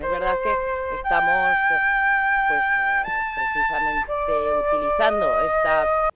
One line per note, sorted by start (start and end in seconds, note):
0.01 1.03 C5
1.04 3.03 G5
3.03 4.05 A5
4.07 5.08 D5
5.08 6.10 D#5